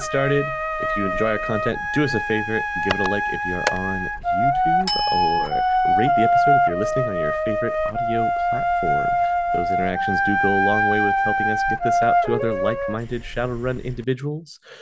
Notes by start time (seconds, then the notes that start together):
0.00 D#5
1.71 G#5
4.23 F5
4.51 F#5
4.85 G#5
5.49 F#5
6.06 F5
6.68 D#5
7.93 F5
9.92 G5
11.79 F5
12.24 G#4
12.38 C#5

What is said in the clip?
started, if you enjoy our content, do us a favor, give it a like if you're on YouTube or rate the episode if you're listening on your favorite audio platform. Those interactions do go a long way with helping us get this out to other like minded Shadowrun individuals.